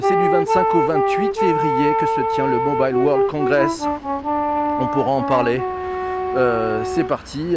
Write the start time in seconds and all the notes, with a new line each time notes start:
0.00 G4
0.45 A4
0.89 G4
1.35 A4
2.87 F#4
3.08 G4
3.35 F#4
3.54 E4
3.76 D4
3.99 C#4
4.21 D4
5.12 C#4
5.54 F#4